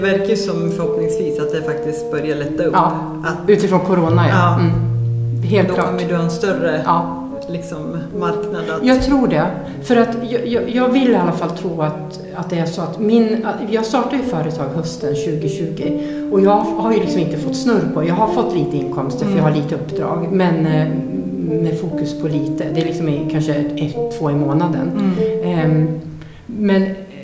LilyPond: \new Staff \with { instrumentName = "tuba" } { \time 4/4 \tempo 4 = 74 g4 a4 ais4 dis4 | f4 ais,2 ais4 | c'4 cis'4 gis4 cis'4 | cis4 fis2.~ |
fis4. b4 a8 g8 d'8~ | d'8 e'8 d'8 c'4 f'4 b8~ | b8 g4 c'4 a8 d'8 dis'8 | f'8 dis'8 d'8 ais8 dis'8 c'8 a8 b8 | }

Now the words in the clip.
verkar som förhoppningsvis att det faktiskt börjar lätta upp. Ja, Att utifrån corona ja. Ja. Mm. Helt då klart. kommer du ha en större Ja, liksom, marknad att... jag tror det. För att jag, jag, jag vill i alla fall tro att, att det är så att min... Jag startade ju företag hösten 2020 och jag har ju liksom inte fått snurr på Jag har fått lite inkomster för jag har Mm. lite uppdrag men eh, med fokus på lite. Det är liksom kanske ett, ett, två i månaden. Mm. Ehm, men